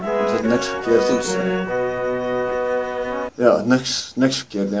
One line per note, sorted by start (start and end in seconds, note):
0.00 0.44 G#3
0.00 0.44 B3
0.00 0.42 G#4
0.00 0.41 E5
0.42 0.83 A#3
0.42 0.85 C#4
0.42 3.29 F#4
0.42 0.82 C#5
0.82 1.24 B3
0.82 1.23 D#5
1.24 1.65 F#3
1.24 1.65 A#3
1.24 1.68 C#5
1.65 2.47 B2
1.65 3.09 B3
1.65 3.29 D#5
2.52 3.29 B3
3.09 3.29 C#4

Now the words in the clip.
die Ons het niks verkeerd gedoen. Ja, niks niks verkeerd nie.